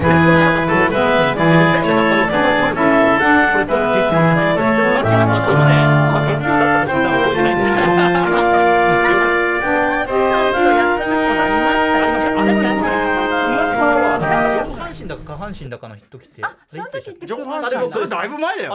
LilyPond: <<
  \new Staff \with { instrumentName = "clarinet" } { \time 4/4 \tempo 4 = 131 b'2 e''4 d''4 | cis''4 d''4 e''4 fis''4 | e''4. d''8 cis''4 e''8 d''8~ | d''2 f''4 g''4 |
a''2 f''2~ | f''4 g''4 dis''4 f''4 | g''2. ais''4 | gis''8 g''8 f''2 dis''4 | }
  \new Staff \with { instrumentName = "oboe" } { \time 4/4 gis'4. a'8 b'4 gis'4 | a'4 gis'4 a'2 | b'4 gis'4 a'4 g'8 f'8~ | f'2 a'4 c''4~ |
c''8 ais'8 c''4 d''2~ | d''2 c''4. ais'8~ | ais'1 | c''2 ais'8 gis'8 g'4 | }
  \new Staff \with { instrumentName = "saxophone" } { \time 4/4 e'2 b4 e'4~ | e'4 d'4 e'4 d'4 | b4 e'4 a8 b8 cis'4 | a2 d'4 e'4 |
f'1~ | f'4 d'4 g'4 f'4 | dis'1~ | dis'2 d'4 ais4 | }
  \new Staff \with { instrumentName = "double bass" } { \time 4/4 e4. fis8 gis4 e4 | a4 b4 cis'4 d'4 | gis4 e4 a4 a,4 | d2 d'4 c'8 ais8 |
a8 g8 f4 ais2~ | ais4 b4 c'4 d'4 | dis'2. g4 | gis2 ais4 dis4 | }
>>